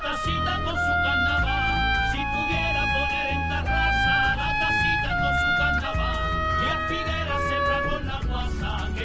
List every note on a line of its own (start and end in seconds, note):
0.00 0.72 D#5
0.74 1.46 F5
1.46 2.16 G5
2.16 3.61 G#5
3.65 4.37 G5
4.37 5.09 G#5
5.09 5.81 F5
5.83 7.27 D#5
7.27 7.99 C#5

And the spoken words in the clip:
tacita con su carnaval. Si pudiera poner en terraza la tacita con su carnaval. Y a Figuera sembra con la guasa que